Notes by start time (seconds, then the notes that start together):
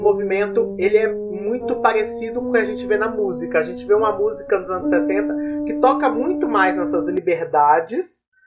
0.00 G3
0.79 G#3
1.60 A#3
2.39 B3
3.98 C#4
4.81 D4